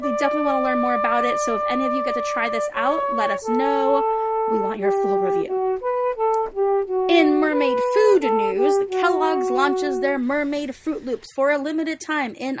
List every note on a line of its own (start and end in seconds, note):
0.00 2.71 D5
2.71 3.40 C#5
3.41 4.76 A4
4.76 5.44 G4
5.44 5.78 F#4
5.80 6.14 B4
6.14 6.48 A4
6.52 6.84 G4
6.84 7.49 F#4
7.49 8.17 B4
8.19 8.53 A4
8.53 8.85 G4
8.85 10.22 F#4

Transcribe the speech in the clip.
We definitely want to learn more about it. So if any of you get to try this out, let us know. We want your full review. In mermaid food news, Kellogg's launches their mermaid Froot Loops for a limited time in